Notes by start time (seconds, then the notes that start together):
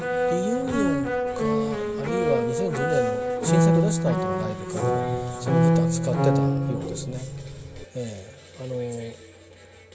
0.00 B3
0.71 C#4
1.04 B3
1.38 A3
1.71 G#3
2.06 A#3
2.76 B3
3.46 E3
4.10 F#3
4.79 B2
5.47 E3
6.15 C#3